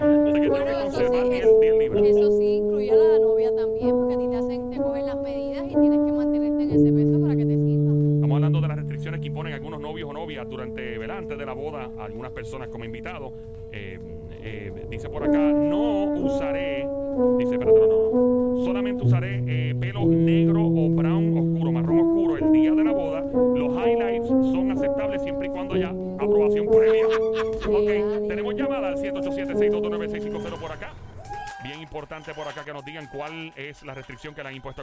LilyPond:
\new Staff \with { instrumentName = "tuba" } { \time 4/4 \tempo 4 = 63 d'8 cis'8 b8 a8 gis4 a4 | b4 cis'4 d'4 d4~ | d4 a2.~ | a1 |
d'4 cis'4 b8 a8 b4 | b,4 e2 e'8 dis'8 | cis'8 b8 ais8 c'8 cis'4 fis8 gis8 | a4 gis4 cis'4 gis4 | }